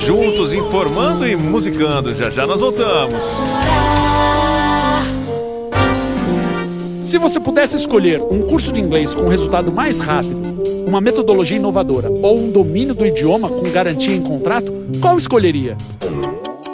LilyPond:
\new Staff \with { instrumentName = "tuba" } { \time 4/4 \tempo 4 = 125 gis2 f4 dis4 | cis4 gis4 ais4 c'4 | d'4 dis'8 d'8 c'4 ais4 | c'4 f2 f'8 e'8 |
d'8 c'8 ais8 g8 c'8 ais8 a8 g8 | f8 e8 f4 g4 a8 b8 | c'4 g2 a4 | b4 c'4 g4 c4 | }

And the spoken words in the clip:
Juntos informando e musicando. Já já nós voltamos. Se você pudesse escolher um curso de inglês com resultado mais rápido, uma metodologia inovadora ou um domínio do idioma com garantia em contrato, qual escolheria?